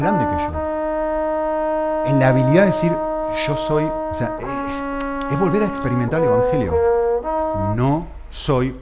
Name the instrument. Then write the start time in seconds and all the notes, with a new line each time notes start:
trombone
0.00 D4
0.53 D#4
4.45 C#4
6.12 B3
6.69 A#3
7.22 D#4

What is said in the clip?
grande que yo. En la habilidad de decir, yo soy, o sea, es, volver a experimentar el Evangelio. No soy